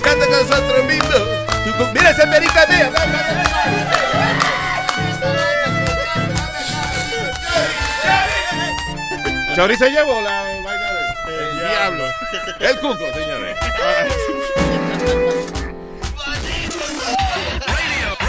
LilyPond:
\new Staff \with { instrumentName = "violin" } { \time 4/4 \tempo 4 = 124 b'4 cis''4 dis''4 e''4 | fis''4 gis''4 fis''4 gis''4 | e''4 fis''2 e''4~ | e''4 fis''2. |
a''4 ais''4. a''8 g''4 | a''2 f''4 e''4~ | e''2 dis''2 | e''4 cis''2 b'4 | }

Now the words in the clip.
canta con nosotros mismos. Tu Mira esa perica mía. Chori se llevó la vaina de el diablo. El cuco, señores.